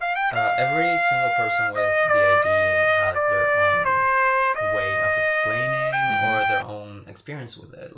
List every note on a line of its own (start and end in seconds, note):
0.00 0.15 F5
0.15 0.33 G5
0.35 1.74 F5
1.75 2.08 D#5
2.08 2.43 D5
2.43 3.12 D#5
3.14 3.84 D5
3.84 4.54 C5
4.55 5.92 D#5
5.92 6.62 G5